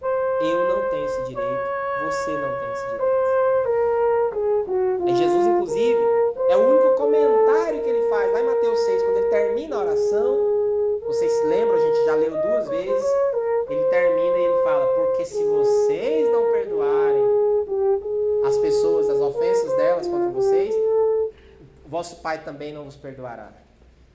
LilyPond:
\new Staff \with { instrumentName = "horn" } { \time 4/4 \tempo 4 = 90 c''2 cis''2~ | cis''8 c''4 ais'4 gis'8 fis'8 f'8~ | f'8 ais'4 c''4 a'4 ais'8~ | ais'2~ ais'8 gis'4.~ |
gis'8 ais'2 dis''8 cis''16 c''16 cis''8 | ais'8 c''2~ c''8 gis'4 | ais'4 gis'4. g'8 gis'4~ | gis'4 ais'8 c''8 f'8 g'8 a'4 | }